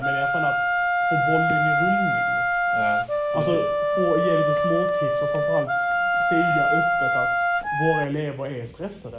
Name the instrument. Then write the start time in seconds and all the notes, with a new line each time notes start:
clarinet
0.00 F5
3.08 D5
5.66 F5
7.62 G#5